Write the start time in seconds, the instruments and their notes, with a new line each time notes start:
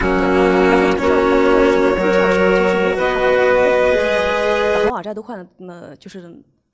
0.00 bassoon F#3, cello A#3, clarinet C#4, violin F#4
0.97 bassoon A#3, cello C#4, clarinet F#4, violin C#5
1.96 bassoon F#3, cello F#4, clarinet A#4
2.95 bassoon B3, clarinet B4, violin D#5
3.92 bassoon G#3, cello G#4